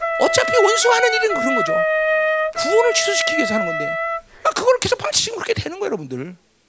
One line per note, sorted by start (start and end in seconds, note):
0.00 0.81 E5
0.81 1.23 F#5
1.28 1.67 E5
1.67 2.51 D#5
2.55 4.24 E5